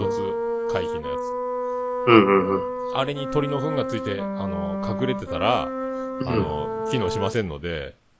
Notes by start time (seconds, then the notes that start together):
0.00 A#3
1.01 B3
3.14 C4
4.17 G3
5.25 C4
6.27 A3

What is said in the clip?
突回避のやつ。うんうんうん。あれに鳥の糞がついて、あの、隠れてたら、あの、機能しませんので、